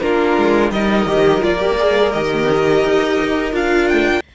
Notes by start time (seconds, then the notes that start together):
0.00 A#3 D4 F4 A#4
0.37 G#3
0.71 G3 D#4 A#4 D#5
1.05 D#3 G4
1.41 A#3 F4 D5
1.58 G4
1.78 G#4
2.12 D#3 G4 D#5
2.83 D#4
3.52 D4 F4 F5
3.88 G5